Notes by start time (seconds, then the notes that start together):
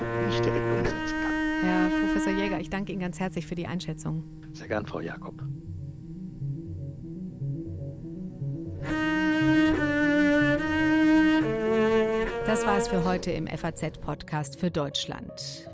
0.00 A#2
0.88 D#4
2.56 D#3
8.89 D#4
9.77 D4
10.58 D#4
11.42 A3
12.28 A#3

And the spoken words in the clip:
nicht direkt umsetzen kann. Herr Professor Jäger, ich danke Ihnen ganz herzlich für die Einschätzung. Sehr gern, Frau Jakob. Das war es für heute im FAZ-Podcast für Deutschland.